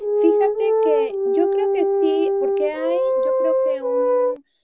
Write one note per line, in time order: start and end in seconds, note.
0.00 0.54 G#4
0.54 1.08 A4
1.09 2.72 G4
2.73 3.80 C5
3.80 4.35 B4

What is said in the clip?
Fíjate que yo creo que sí, porque hay, yo creo que un,